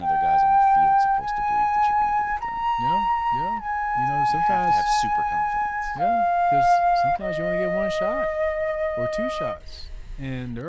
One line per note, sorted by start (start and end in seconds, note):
0.00 1.19 G5
1.19 2.39 G#5
2.40 3.59 A#5
3.59 5.98 G#5
5.98 7.18 F5
7.19 9.59 D#5